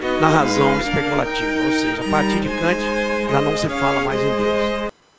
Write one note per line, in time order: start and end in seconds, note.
0.00 0.20 B3
0.00 0.82 D#4
0.00 0.41 F#4
0.00 0.42 D#5
0.20 0.38 A#3
0.38 0.79 G#3
0.38 0.83 B4
0.38 1.23 F5
0.81 1.22 A#3
0.81 1.25 D4
0.81 2.42 A#4
1.22 2.03 D#4
1.22 3.27 D#4
1.22 2.00 G5
2.00 2.45 G3
2.00 2.41 A#5
2.42 3.68 G#3
2.42 3.64 C5
2.42 3.27 G#5
3.27 4.89 G#4
3.27 3.68 D#5
3.68 4.09 C#4
3.68 4.08 C#5
3.68 4.09 F5
4.09 4.89 G#3
4.09 4.89 C5
4.09 4.89 D#5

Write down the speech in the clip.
na razão especulativa. Ou seja, a partir de Kant já não se fala mais em Deus.